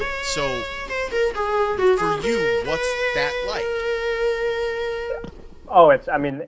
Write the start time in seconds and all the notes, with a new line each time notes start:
0.00 C#5
0.89 C5
1.11 A#4
1.34 G#4
1.78 F#4
1.97 G#4
2.23 A#4
2.65 B4
3.53 A#4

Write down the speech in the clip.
it? So, for you, what's that like? Oh, it's I mean